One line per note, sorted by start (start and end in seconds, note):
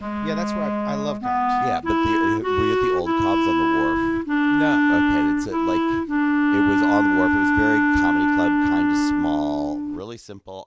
0.00 1.21 G#3
1.21 1.81 B3
1.82 2.40 E4
2.40 3.01 F#4
3.03 4.24 E4
4.25 5.47 D4
5.49 6.06 E4
6.06 10.00 D4